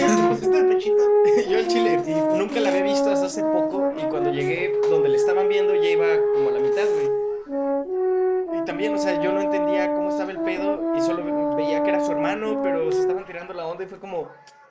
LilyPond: \new Staff \with { instrumentName = "horn" } { \time 4/4 \tempo 4 = 145 f'4 fis'4 gis'4. fis'8 | f'4 dis'4 cis'2 | dis'4 cis'8 dis'8 f'8 fis'8 gis'4~ | gis'1~ |
gis'2 cis'4 fis'4~ | fis'8 e'8 d'2.~ | d'4 e'8 d'8 e'4 d'4~ | d'2 cis'4 fis'4 | }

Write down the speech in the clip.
te pusiste el pechito. yo el chile nunca la había visto hasta hace poco y cuando llegué donde le estaban viendo ya iba como a la mitad, güey. Y también, o sea, yo no entendía cómo estaba el pedo y solo ve- veía que era su hermano, pero se estaban tirando la onda y fue como,